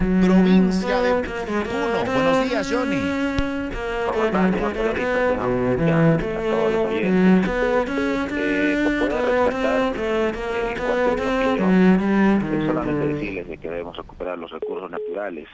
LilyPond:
\new Staff \with { instrumentName = "cello" } { \time 4/4 \tempo 4 = 145 fis2 b4 ais8 gis8 | ais4 c'4 cis'2~ | cis'4 ais4 a8 fis8 gis8 a8 | b4 b,4 e4 a4~ |
a4 fis4 b4 cis'4 | d'2 b4 c'4 | a4 ais4 b4 c'4 | fis4 g4 dis4 d4 | }